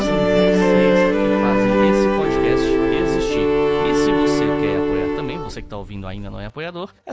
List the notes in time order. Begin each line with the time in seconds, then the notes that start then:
0.00 F#3 D4 A4 D5
0.60 C5
1.11 G3 B4
1.67 G4
2.20 C3 E4 A4
3.27 D3 D4 F#4